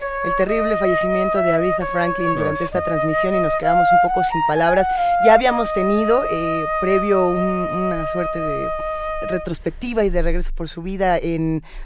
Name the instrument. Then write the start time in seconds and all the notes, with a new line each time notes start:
flute
0.00 C#5
0.46 D#5
1.35 E5
1.57 D#5
1.79 C#5
2.71 D#5
3.62 F5
4.07 F#5
4.30 A#5
4.53 G#5
4.76 F#5
4.97 F5
5.44 D#5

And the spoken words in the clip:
el terrible fallecimiento de Aretha Franklin durante esta transmisión y nos quedamos un poco sin palabras. Ya habíamos tenido eh, previo una suerte de retrospectiva y de regreso por su vida en,